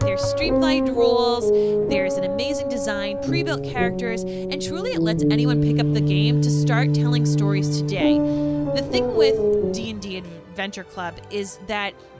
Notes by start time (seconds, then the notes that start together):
0.00 C#4
0.48 C4
0.94 A#3
1.40 G#3
1.89 C#4
3.27 C#3
3.77 F#3
4.92 E3
5.16 D3
8.00 D4
8.64 C#4
8.92 B3
9.14 A3
9.37 G#3
9.60 F#3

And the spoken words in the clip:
There's streamlined rules, there's an amazing design, pre-built characters, and truly it lets anyone pick up the game to start telling stories today. The thing with D&D Adventure Club is that